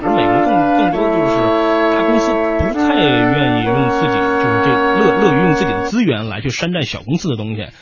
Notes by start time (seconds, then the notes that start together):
0.00 D4 F4 A4 F5
0.47 D4 B4
0.91 A3 E4 C#5 E5
2.72 D4 A4 F#5
3.63 A#3 C#4 C#5